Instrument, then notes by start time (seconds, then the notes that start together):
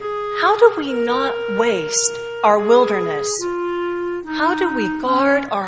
clarinet
0.00 G#4
0.86 A#4
2.55 G#4
3.38 F4
4.23 D#4
5.03 C#4